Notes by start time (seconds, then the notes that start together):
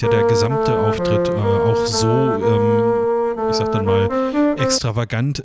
0.02 A#3
0.48 A3
0.96 F3
1.41 A#3
1.91 A3
2.40 A#3
3.35 A3
3.84 A#3
4.08 C4
4.32 D4
4.57 C4